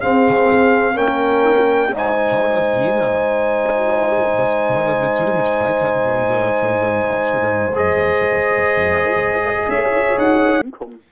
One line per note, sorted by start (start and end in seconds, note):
0.00 0.93 C4
0.00 0.97 C4
0.00 0.93 G#4
0.00 0.97 F5
0.93 1.92 A#3
0.93 1.90 C#4
0.93 1.90 A#4
0.93 1.94 G5
1.91 9.66 G#3
1.91 7.71 D#4
1.91 9.69 C5
1.97 7.77 G#5
7.75 10.61 G#4
7.75 9.69 D#5
9.68 10.16 C#4
9.68 10.61 C#5
9.68 10.18 E5
10.17 10.61 D#4
10.17 10.61 F#5